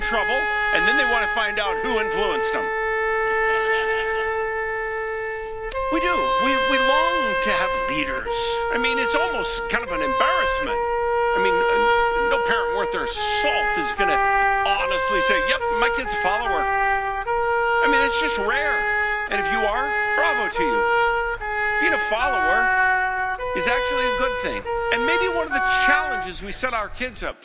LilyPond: \new Staff \with { instrumentName = "oboe" } { \time 4/4 \tempo 4 = 73 gis'2 a'2~ | a'2. c''4~ | c''2 ais'2 | c''4 ais'2. |
gis'4 g'4 c''4 ais'8 gis'8 | g'4 ais'4. gis'4 g'8 | gis'4 ais'4 gis'4 fis'4~ | fis'8 b'4. ais'4 fis'4 | }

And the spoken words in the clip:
trouble, and then they want to find out who influenced them. we do. We, we long to have leaders. I mean, it's almost kind of an embarrassment. I mean, no parent worth their salt is going to honestly say, Yep, my kid's a follower. I mean, it's just rare. And if you are, bravo to you. Being a follower is actually a good thing. And maybe one of the challenges we set our kids up